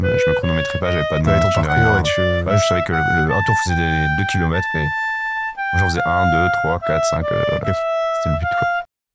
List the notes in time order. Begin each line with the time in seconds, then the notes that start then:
0.02 B4
0.42 C#5
0.82 D#5
1.25 E5
1.66 F#5
2.03 D5
2.47 E5
2.90 F#5
3.27 A5
3.67 G5
4.52 A5
5.55 G5
5.95 F5
6.80 E5
7.20 D5
7.62 E5
8.41 F5